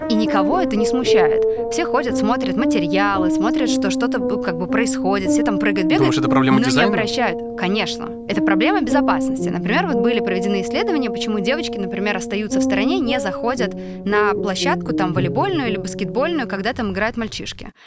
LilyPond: \new Staff \with { instrumentName = "tuba" } { \time 4/4 \tempo 4 = 115 dis'8 d'8 c'8 ais8 a4 ais4 | c'4 d'4 dis'4 c'4 | b4 c'4 d'4 dis'4 | c'4 ais2. |
dis'4 c'4 f4 ais4~ | ais1 | c'4 cis'4 fis4 gis8 fis8 | f8 dis8 cis4 fis2 | }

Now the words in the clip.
И никого это не смущает. Все ходят, смотрят материалы, смотрят, что что-то ну, как бы происходит, все там прыгают, бегают. Думаешь, это проблема но дизайна? не обращают. Конечно. Это проблема безопасности. Например, вот были проведены исследования, почему девочки, например, остаются в стороне, не заходят на площадку там волейбольную или баскетбольную, когда там играют мальчишки.